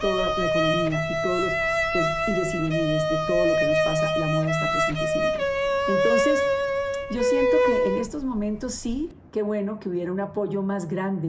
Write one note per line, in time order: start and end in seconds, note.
0.00 0.90 D#5
0.91 2.70 E5
2.70 4.47 D#5
4.47 4.91 E5
4.95 5.38 D#5
5.38 7.17 C#5
7.17 8.06 B4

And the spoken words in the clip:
toda la economía y todos los, los ires y venires de todo lo que nos pasa, la moda está presente siempre. Entonces, yo siento que en estos momentos sí, qué bueno que hubiera un apoyo más grande